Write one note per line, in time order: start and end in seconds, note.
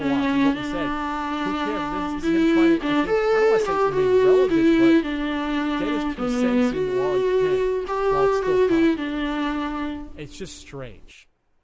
0.00 0.54 C#4
0.54 2.22 D4
2.22 2.78 E4
2.82 3.06 D4
3.06 3.62 A4
3.65 3.92 G4
3.92 4.48 F#4
4.49 5.03 E4
5.03 6.15 D4
6.17 6.72 B3
6.72 7.84 F#4
7.87 8.42 G4
8.42 8.69 F#4
8.69 8.96 E4
8.96 10.09 D4